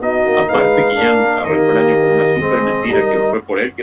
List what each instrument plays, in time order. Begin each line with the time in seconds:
0.00 tuba B3, trombone D#4, horn F#4, trumpet D#5
0.26 tuba A#3
0.47 tuba G#3, horn B4, trumpet F5
0.94 tuba A#3, trombone D4, horn A#4
1.43 tuba D#3, trombone A#3, horn G4, trumpet D#5
2.38 tuba G#3, trombone C4, horn G#4
2.89 tuba G3, trombone D#4, horn A#4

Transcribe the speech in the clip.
aparte que ya arrancó el año con una súper mentira, que fue por él que